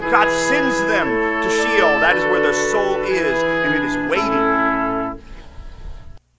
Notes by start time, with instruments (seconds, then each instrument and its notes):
0.00 bassoon E3, clarinet E4, oboe G#4, flute B4
1.00 bassoon A3, oboe A4, flute C#5
1.57 flute D5
2.07 bassoon D3, clarinet F#4, flute B4
3.09 bassoon E3, clarinet E4, oboe G#4
3.62 clarinet D4
4.12 bassoon A2, clarinet C#4, oboe E4, flute A4